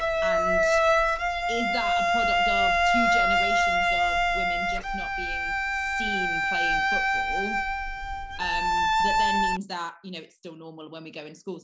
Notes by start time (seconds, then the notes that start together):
0.00 E5
1.18 F5
4.82 G5
8.39 A5